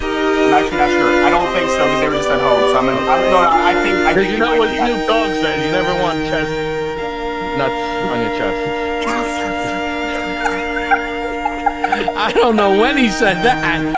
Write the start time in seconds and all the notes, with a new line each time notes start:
0.00 D#4 G4 A#4 D#5
0.69 D4 F4 B4 F5
1.38 C4 G4 C5 D#5
2.09 B3 D5
2.77 C4 C5 D#5
3.49 D4 F4 A#4 F5
4.17 D#4 G5
5.56 D#3
6.97 A#3 D4 F5
12.55 D#4 G5
13.28 D#3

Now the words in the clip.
I'm actually not sure. I don't think so because they were just at home. So I'm, okay. I'm no, no, I think I think you know what Snoop Dogg says. You never want chest nuts on your chest. I don't know when he said that.